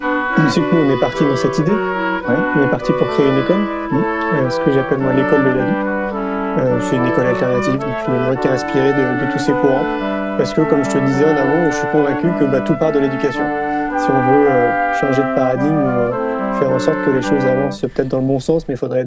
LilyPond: <<
  \new Staff \with { instrumentName = "flute" } { \time 4/4 \tempo 4 = 108 b'2 cis''2 | b'4 d''2 cis''4 | b'8 cis''8 d''4 b'4 a'4 | d''2 e''4 fis''4~ |
fis''2 e''2 | fis''2 e''2 | fis''4 g''4 f''4 e''4 | d''4 c''2 b'4 | }
  \new Staff \with { instrumentName = "oboe" } { \time 4/4 fis'4 b'2 ais'4 | fis'4 b'2 a'4 | g'4 a'4 g'8 fis'8 e'4 | a'4. d''8 cis''8 b'8 a'4~ |
a'4 b'2 a'4~ | a'4. b'16 cis''16 b'4 a'4~ | a'4 g'2.~ | g'8 f'8 e'4 a'4 g'4 | }
  \new Staff \with { instrumentName = "clarinet" } { \time 4/4 d'8 e'8 fis'4 g'4 fis'8 e'8 | d'4 fis'4 e'2~ | e'4 d'2 cis'4 | d'8 e'8 fis'4 a'8 g'8 fis'8 e'8 |
d'2. cis'4 | d'2. cis'4 | d'2. c'4 | b4 c'4 d'2 | }
  \new Staff \with { instrumentName = "bassoon" } { \time 4/4 b8 cis'8 d'8 b8 e4 fis4 | b,4 b8 a8 gis4 a4 | e4 fis4 g2 | fis8 e8 fis8 g8 a4 d4 |
d'8 cis'8 b8 a8 g4 a8 g8 | fis8 e8 d4 g4 a4 | d4 b2 c'4 | g4 a8 g8 fis4 g4 | }
>>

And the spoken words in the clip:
Tu sais que nous, on est parti dans cette idée. Oui. On est parti pour créer une école, Mm. euh, ce que j'appelle moi l'école de la vie. Euh, c'est une école alternative, ni plus ni moins, qui est inspirée de, de tous ces courants. Parce que, comme je te disais en amont, je suis convaincu que bah, tout part de l'éducation. Si on veut euh, changer de paradigme ou faire en sorte que les choses avancent peut-être dans le bon sens, mais il faudrait